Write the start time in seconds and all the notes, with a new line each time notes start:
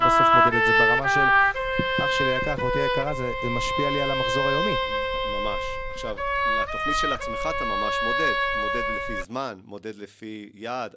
0.00 E4
0.50 A4
1.02 G4
1.54 C5
2.57 B4
3.05 C5
6.16 C#5
6.66 D#5
7.19 C#5